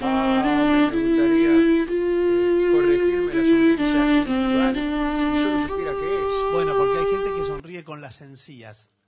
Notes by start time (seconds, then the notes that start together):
0.00 C4
0.43 D4
0.92 E4
1.87 F4
3.32 E4
3.77 D4
4.26 C4
4.74 D4
5.68 G4